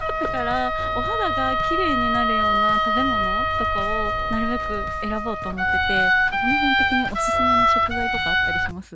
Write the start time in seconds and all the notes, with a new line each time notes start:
0.00 D#5
5.57 F#5
6.31 G5
7.14 E5
7.89 F#5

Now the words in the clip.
からお肌が綺麗になるような食べ物とかをなるべく選ぼうと思ってて浅野さん的におすすめの食材とかあったりします？